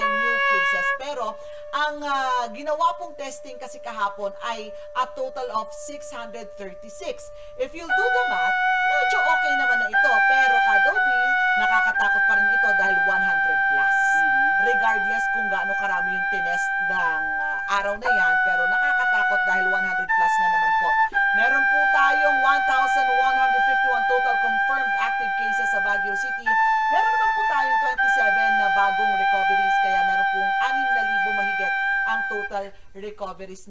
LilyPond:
\new Staff \with { instrumentName = "trumpet" } { \time 4/4 \tempo 4 = 59 cis''4 d''2.~ | d''2.~ d''8. fis''16~ | fis''4.~ fis''16 g''4 fis''4 g''16~ | g''1~ |
g''4.~ g''16 fis''2 a''16~ | a''8. g''2.~ g''16~ | g''2 a''4. g''8~ | g''1 | }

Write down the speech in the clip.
new cases. Pero ang ah, ginawa pong testing kasi kahapon ay a total of 636. If you'll do the math, medyo okay naman na ito. Pero kadobi, nakakatakot pa rin ito dahil 100 plus. Regardless kung gaano karami yung tinest ng ah, araw na yan, pero nakakatakot dahil 100 plus na naman po. Meron po tayong 1,151 total confirmed active cases sa Baguio City. Meron naman po tayong 27 na bagong recoveries, kaya meron pong 6,000 mahigit ang total recoveries